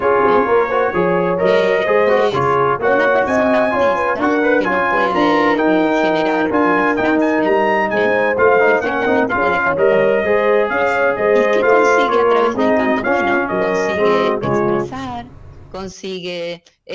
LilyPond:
<<
  \new Staff \with { instrumentName = "trumpet" } { \time 4/4 \tempo 4 = 129 cis''2. dis''4~ | dis''4 cis''4 fis''4 gis''4~ | gis''4 fis''4 gis''4 ais''4 | g''2 gis''4 g''8 gis''8 |
ais''4 gis''4 f''4 fis''4 | f''4 dis''2 f''4 | dis''4 f''4 cis''4 dis''4 | f''4 dis''2 cis''4 | }
  \new Staff \with { instrumentName = "horn" } { \time 4/4 gis'4 ais'8 c''8 cis''2 | c''4 gis'4 cis''4 dis''4 | cis''8 b'8 ais'4 cis''8 b'8 ais'4~ | ais'1~ |
ais'4 c''2 ais'4 | gis'8 cis''4. c''4 cis''4 | c''2 ais'4 gis'8 fis'8 | f'4 ais'4 gis'8 fis'8 f'4 | }
  \new Staff \with { instrumentName = "trombone" } { \time 4/4 f'4. fis'8 gis'4 ais'4 | gis'8 fis'8 f'4 fis'2 | f'4 fis'8 b'8 f'2 | dis'2 f'4 dis'4~ |
dis'2 f'8 dis'8 cis'8 dis'8 | f'4 ais'4 gis'2~ | gis'4 f'2 dis'4 | cis'2 c'4 gis4 | }
  \new Staff \with { instrumentName = "tuba" } { \time 4/4 cis'8 c'8 ais4 f4 fis4 | gis4 cis4 ais4 c'4 | cis'4 d'4 cis'4 d'4 | dis'2 d'4 dis'4 |
g4 gis4 a4 ais8 c'8 | cis'4 g4 gis4 cis'4 | gis4 a4 ais4 c'4 | cis'4 fis4 gis4 cis4 | }
>>